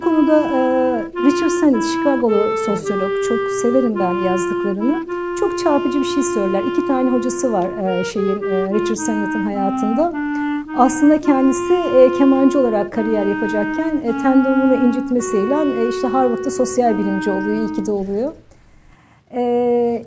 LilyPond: \new Staff \with { instrumentName = "clarinet" } { \time 4/4 \tempo 4 = 107 e'2 f'4 e'4 | a'4 g'2 f'4~ | f'8 e'8 f'2.~ | f'2 ais'8 gis'8 g'8 f'8 |
dis'4 c'4 d'4 dis'4 | f'2. dis'4~ | dis'4 cis'2 fis'4~ | fis'2 dis'2 | }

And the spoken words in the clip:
konuda e, Richard Sennett, Chicago'lu sosyolog, çok severim ben yazdıklarını. Çok çarpıcı bir şey söyler. İki tane hocası var e, şeyin e, Richard Sennett'in hayatında. Aslında kendisi e, kemancı olarak kariyer yapacakken e, tendonunu incitmesiyle e, işte Harvard'da sosyal bilimci oluyor, iyi ki de oluyor. E,